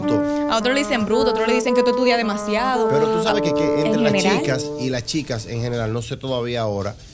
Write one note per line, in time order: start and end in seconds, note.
0.00 0.54 D4
0.59 1.09 G#3
1.09 1.63 A3
1.63 2.17 B3
2.20 2.72 G#3
2.72 3.26 A3
3.27 4.89 D3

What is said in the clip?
bruto. A otro le dicen bruto, a otro le dicen que tú estudias demasiado. Pero tú sabes que, que entre En las general. chicas y las chicas en general, no sé todavía ahora,